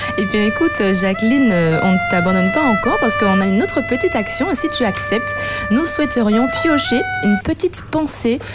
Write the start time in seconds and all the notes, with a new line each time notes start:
0.00 D5
1.13 E5
1.71 F5
2.27 E5
2.84 D5
3.41 E5
4.56 D5
6.30 E5
6.84 F#5